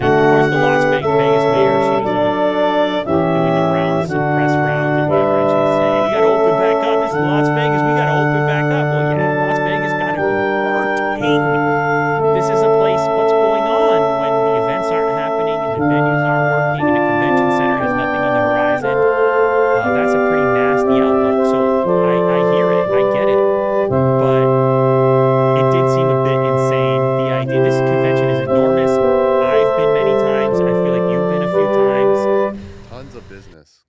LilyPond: <<
  \new Staff \with { instrumentName = "clarinet" } { \time 4/4 \tempo 4 = 59 fis''4 e''4 d''4 e''4 | fis''4 e''2 fis''4~ | fis''4 a''4 g''4 f''4 | e''2.~ e''8 f''8~ |
f''8 a''4 g''4 f''4.~ | f''8 e''4 d''2 e''8~ | e''2. c''4 | e''2 d''2 | }
  \new Staff \with { instrumentName = "saxophone" } { \time 4/4 fis'8 g'8 a'2 g'4 | fis'4 b'4 a'2~ | a'2 ais'4 a'4~ | a'1~ |
a'8 d''2 c''4 d''8~ | d''4 c''4. b'4 c''8~ | c''2. g'4 | c''2. b'4 | }
  \new Staff \with { instrumentName = "horn" } { \time 4/4 a8 b8 cis'4 d'4 cis'4 | d'2 cis'4 d'4~ | d'1 | cis'2.~ cis'8 d'8~ |
d'8 f'4 d'4 a'4 g'8~ | g'4. a'4 g'4.~ | g'2. e'4 | g'4 a'2 g'4 | }
  \new Staff \with { instrumentName = "tuba" } { \time 4/4 d4 a8 g8 fis4 e4 | d4 g4 a4 d4~ | d4 fis4 g4 d4 | a2.~ a8 d8~ |
d8 d'8 c'8 b4 a4 b8~ | b8 c'4 f4 g4 c8~ | c1 | c'8 b8 a8 g8 f4 g4 | }
>>